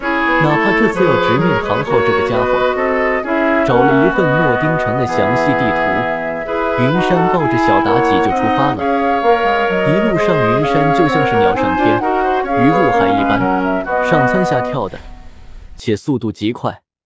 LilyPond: <<
  \new Staff \with { instrumentName = "flute" } { \time 4/4 \tempo 4 = 130 cis''1~ | cis''4 dis''2 e''4 | fis''8 e''8 dis''2 e''4~ | e''2. fis''4 |
gis''4 fis''2 f''4~ | f''4 dis''2 f''4 | fis''4 gis''4 fis''4 f''4~ | f''4 fis''8 e''8 dis''2 | }
  \new Staff \with { instrumentName = "oboe" } { \time 4/4 gis'4 a'4 b'4 ais'8 b'8 | cis''4 b'4 a'4 gis'4 | fis'2. gis'4~ | gis'2 b'4. a'8 |
gis'4 cis''4 dis''4 cis''4~ | cis''2 c''4 cis''4~ | cis''4 c''4 ais'8 c''8 cis''4~ | cis''8 b'8 ais'4 fis'2 | }
  \new Staff \with { instrumentName = "clarinet" } { \time 4/4 e'2 gis'2 | fis'2. e'4 | cis'4 b2.~ | b2 gis'4 fis'4 |
e'2 dis'4 gis'4 | ais'2 gis'2 | ais'4 dis'8 f'8 fis'4 gis'4 | cis'2 b2 | }
  \new Staff \with { instrumentName = "bassoon" } { \time 4/4 cis'8 b8 a4 f4 fis8 gis8 | ais4 b4 c'4 cis'4 | ais4 b4 b,4 e4~ | e2 e'4 dis'4 |
e'4 ais4 c'4 cis'4 | ais8 gis8 fis4 gis4 cis'4 | c'8 ais8 c'8 d'8 dis'4 cis'8 b8 | ais8 gis8 fis4 b2 | }
>>